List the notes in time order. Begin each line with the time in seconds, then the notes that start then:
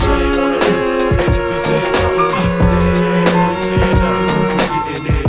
0.00 C#4 F4 G#4 C#5
0.54 C4
1.15 A#3 A#4
1.74 F#4
2.35 F3 G#4 B4
3.53 F#3 F#4 A#4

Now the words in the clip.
Shame on a. And if he say something, they ain't really saying nothing. We getting it.